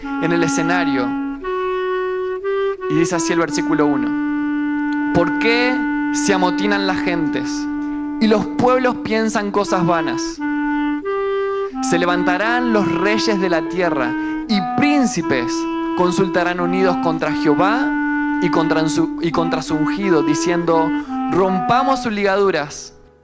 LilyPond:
\new Staff \with { instrumentName = "clarinet" } { \time 4/4 \tempo 4 = 87 cis'2 fis'4. g'8 | fis'8 e'8 d'2.~ | d'1~ | d'2 e'4 d'4 |
g'4 c'8 d'8 e'2 | dis'4 b4 e'2 | c'4 d'2. | c'8 d'8 e'4 d'8 c'8 b4 | }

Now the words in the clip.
en el escenario. Y dice así el versículo 1. ¿Por qué se amotinan las gentes? Y los pueblos piensan cosas vanas. Se levantarán los reyes de la tierra y príncipes consultarán unidos contra Jehová y contra, su, y contra su ungido, diciendo, rompamos sus ligaduras,